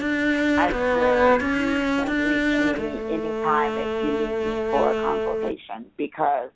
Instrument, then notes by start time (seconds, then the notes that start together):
cello
0.00 D4
0.71 B3
1.40 C#4
2.06 D4
2.76 A3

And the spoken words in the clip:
I swear you can reach me anytime if you need me for a consultation because